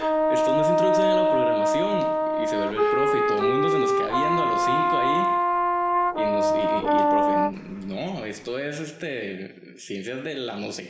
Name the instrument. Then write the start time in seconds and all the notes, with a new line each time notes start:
trombone
0.00 D#4
2.76 G#4
3.39 G4
4.11 F4
6.14 D#4
6.85 D4